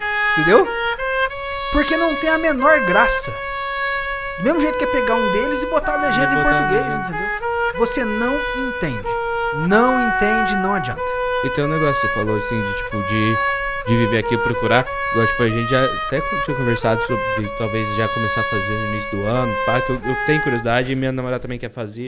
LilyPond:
\new Staff \with { instrumentName = "oboe" } { \time 4/4 \tempo 4 = 93 gis'4 ais'8 c''8 cis''2 | c''4 cis''2 b'4~ | b'4 fis'2 gis'8 ais'8 | b'2 ais'4 fis'4~ |
fis'4 b'4 cis''4 b'4 | cis''4. b'8 ais'8 b'8 cis''4 | dis''4 cis''8 b'8 ais'8 c''8 cis''4~ | cis''2 c''4 gis'4 | }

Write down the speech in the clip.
Entendeu? Porque não tem a menor graça. Do mesmo jeito que é pegar um deles e botar a legenda em botar a português, legenda. entendeu? Você não entende. Não entende, não adianta. E tem um negócio, você falou assim, de tipo, de, de viver aqui e procurar. Igual, tipo, a gente já até tinha conversado sobre talvez já começar a fazer no início do ano, pá, que eu, eu tenho curiosidade e minha namorada também quer fazer,